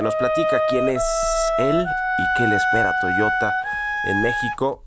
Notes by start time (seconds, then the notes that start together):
0.00 D#5
0.93 E5
1.84 F#5
3.63 G#5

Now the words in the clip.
Nos platica quién es él y qué le espera a Toyota en México.